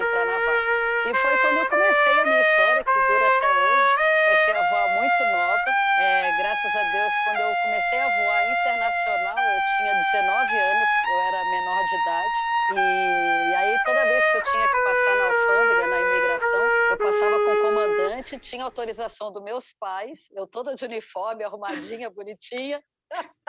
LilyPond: \new Staff \with { instrumentName = "trumpet" } { \time 4/4 \tempo 4 = 106 ais'2 c''4 d''4 | dis''4 c''4 cis''4 dis''4 | f''2 g''4 gis''4~ | gis''4 f''2.~ |
f''8 g''2 gis''4 ais''8~ | ais''2~ ais''8 g''4.~ | g''8 dis''4 cis''8 b'4 ais'4 | b'4 ais'4 gis'2 | }